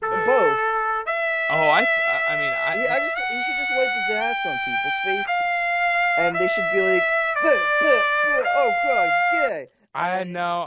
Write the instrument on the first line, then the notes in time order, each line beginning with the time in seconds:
trumpet
0.01 A4
1.05 E5
3.16 F#5
4.21 G5
5.27 F5
6.33 E5
7.35 D5
8.44 F5